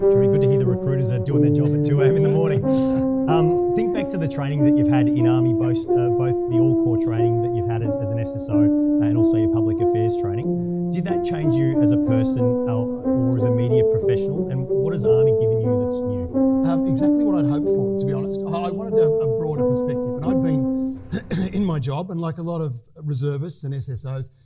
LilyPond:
\new Staff \with { instrumentName = "tuba" } { \time 4/4 \tempo 4 = 92 g4 fis4 d4 g4 | c'4 f'4 cis'4 d'4 | e'4 f'4 e'4 f'4 | cis'4 d'4 e'4 f'4 |
f4 f'8 e'8 d'8 c'8 b4 | c'8 b8 a8 g8 fis8 g8 a4 | b4 c'4 d'4 g4~ | g4 a4 b4 c'4 | }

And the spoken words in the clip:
Terrific. Good to hear the recruiters are doing their job at 2 a.m. in the morning. um, think back to the training that you've had in Army, both, uh, both the all corps training that you've had as, as an SSO uh, and also your public affairs training. Did that change you as a person or, or as a media professional? And what has Army given you that's new? Um, exactly what I'd hoped for, to be honest. I wanted a, a broader perspective, and I'd been in my job, and like a lot of reservists and SSOs,